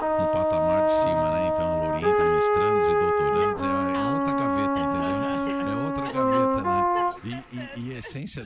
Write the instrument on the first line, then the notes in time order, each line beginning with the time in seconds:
trombone
0.00 D#4
2.02 G#4
3.58 C#4
6.12 C4
6.63 F4